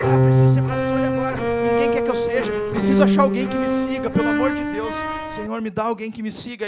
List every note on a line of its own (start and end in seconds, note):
0.02 0.68 C3
0.68 1.37 C4
1.38 2.41 A#3
2.42 2.77 G#3
2.78 3.46 G3
3.46 4.13 C4
4.13 4.82 D4
4.82 5.47 D#4